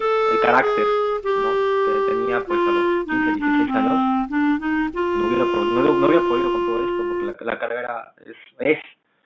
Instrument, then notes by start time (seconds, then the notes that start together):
clarinet
0.00 A4
0.59 G#4
1.23 G4
2.47 F4
3.05 D#4
3.38 D4
3.66 C4
4.28 D4
4.58 D#4
4.93 F4